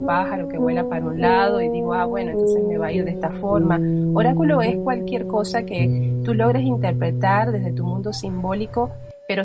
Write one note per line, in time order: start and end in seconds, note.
0.00 0.57 C#4
0.57 1.15 B3
1.20 2.31 A#3
2.31 2.88 G#3
2.92 3.49 F#3
3.50 4.63 E3
4.63 5.77 F#3
5.77 8.08 B2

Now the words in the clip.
pájaro que vuela para un lado y digo, ah, bueno, entonces me va a ir de esta forma. Oráculo es cualquier cosa que tú logres interpretar desde tu mundo simbólico, pero